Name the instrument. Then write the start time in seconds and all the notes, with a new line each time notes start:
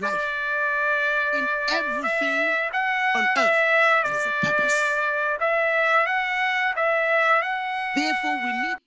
trumpet
0.02 D5
2.02 E5
2.72 F#5
3.36 E5
4.03 D5
5.39 E5
6.06 F#5
6.75 E5
7.42 F#5